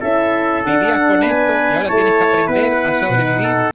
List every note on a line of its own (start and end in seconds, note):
0.00 0.64 C#4
0.00 0.64 E4
0.00 1.21 A4
0.00 0.63 E5
0.64 1.84 D4
0.64 1.25 D4
0.64 1.26 F#5
1.21 1.87 B3
1.21 1.83 B4
1.21 1.87 G#5
1.84 3.07 E4
1.84 2.47 C#5
1.84 2.49 A5
1.90 2.47 A3
2.47 3.09 B3
2.47 3.40 B4
2.47 3.71 F#5
3.09 3.71 B2
3.09 3.71 D#4
3.43 3.71 A4